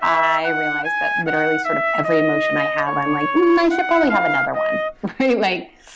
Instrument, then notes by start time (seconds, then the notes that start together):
trumpet
0.00 E5
0.43 F#5
0.83 G#5
1.25 F#5
1.64 E5
2.04 D#5
2.85 C#5
3.69 F#5
4.09 F5
4.53 D#5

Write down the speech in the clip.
I realize that literally sort of every emotion I have, I'm like, mm, I should probably have another one, right? Like,